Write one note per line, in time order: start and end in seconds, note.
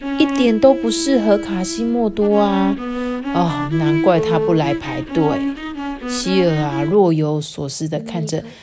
0.01 0.46 C#4
0.46 2.19 E4
2.20 2.30 D4
2.30 2.76 C#4
2.77 3.23 B3
3.23 3.46 C#4
3.48 3.70 D4
3.70 4.13 E4
4.13 4.59 A3
4.62 4.81 E4
4.81 5.05 D#4
5.08 5.54 C#4
5.56 5.75 D#4
5.75 5.98 C#4
6.01 6.24 B3
6.24 6.46 C#4
6.46 6.69 D#4
6.70 6.93 E4